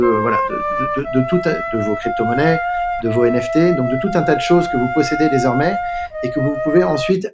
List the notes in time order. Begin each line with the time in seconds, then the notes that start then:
0.01 C5
0.49 D5
1.04 E5
2.01 F5
3.03 E5
4.04 F5
6.10 D#5